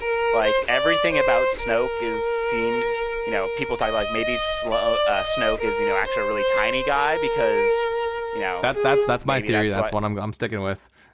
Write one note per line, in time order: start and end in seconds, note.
0.00 0.42 A#4
0.42 0.64 C5
0.68 1.10 D5
1.10 1.55 C5
1.57 3.80 A#4
3.80 4.69 D#5
4.71 5.12 D5
5.12 5.57 D#5
5.58 6.03 A#4
6.04 6.93 C5
6.93 8.72 A#4
8.72 9.17 G#4